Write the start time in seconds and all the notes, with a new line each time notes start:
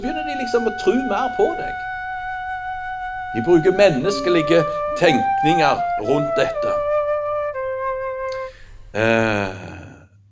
0.00 F#5
4.02 D5
5.04 G5
5.75 F5
6.03 E5
6.53 D5
7.53 C5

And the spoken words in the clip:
begynner de liksom å tro mer på deg. De bruker menneskelige tenkninger rundt dette. Eh,